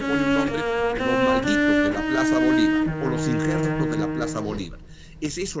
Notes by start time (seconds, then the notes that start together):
0.00 C#4
0.47 A#3
0.99 C4
1.43 D4
1.95 D#4
2.86 D#3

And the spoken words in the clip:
pone un nombre, los malditos de la Plaza Bolívar o los injertos de la Plaza Bolívar. Es eso